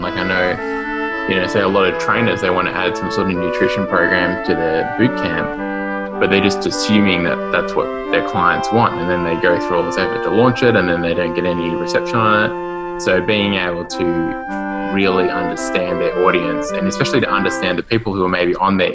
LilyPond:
<<
  \new Staff \with { instrumentName = "flute" } { \time 4/4 \tempo 4 = 108 e''2. b'4~ | b'4 cis''4 d''4 e''4 | fis''4 d''4 b'4 g'4 | d''2 e''8 f''8 g''4 |
a''2 g''2 | a''1~ | a''4 g''2 f''4 | e''4 d''2 c''4 | }
  \new Staff \with { instrumentName = "oboe" } { \time 4/4 b'4 a'2 gis'4~ | gis'4 a'4 b'4 a'4~ | a'8 g'8 a'8 fis'8 g'4 d'4 | g'4 b'4 c''2~ |
c''4 d''2 c''4~ | c''1~ | c''2~ c''8 b'8 a'4 | g'8 c''4. b'4 g'4 | }
  \new Staff \with { instrumentName = "clarinet" } { \time 4/4 e'8 b8 cis'8 d'8 e'2~ | e'2 fis'4 e'4 | d'2. b4 | d'4 g'2. |
f'2. e'4 | f'1~ | f'4 e'4 d'4 c'8 d'8 | e'8 g'8 a'8 d'8 g'16 e'16 f'8 e'4 | }
  \new Staff \with { instrumentName = "bassoon" } { \time 4/4 gis4 a4 cis8 d8 e4~ | e4 a4 b4 cis'4 | d'4 fis8 d8 g2 | b4 g4 c'8 d'8 e'4 |
f'8 e'8 d'8 c'8 ais4 c'4 | f1~ | f4 c'4 g4 a8 b8 | c'8 e8 f8 d8 g4 c4 | }
>>